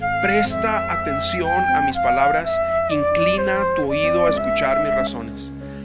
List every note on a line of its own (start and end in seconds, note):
0.00 0.49 F5
0.49 1.43 E5
1.43 1.92 G5
1.94 2.42 F5
2.43 2.89 E5
2.89 3.37 D5
3.37 3.85 C5
3.88 4.36 D5
4.37 5.07 E5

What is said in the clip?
presta atención a mis palabras, inclina tu oído a escuchar mis razones.